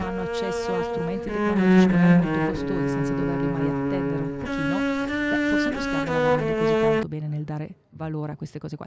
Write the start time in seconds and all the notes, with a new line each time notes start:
0.00 A#3
1.28 G#3
1.57 F#3
1.91 F3
2.22 D#3
2.55 C#3
4.45 C#4
5.08 D4
5.75 C#4
6.07 B3
6.39 A3